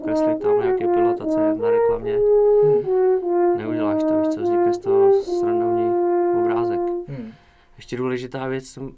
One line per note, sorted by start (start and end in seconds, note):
0.00 0.40 D#4
0.40 0.60 G#4
0.60 0.78 F#4
0.78 1.18 F4
1.21 1.59 D#4
1.59 1.99 A#4
2.02 2.83 G#4
2.83 3.21 F#4
3.21 3.61 F4
3.64 4.39 D#4
4.39 4.79 F4
4.84 5.24 G4
5.26 7.08 F4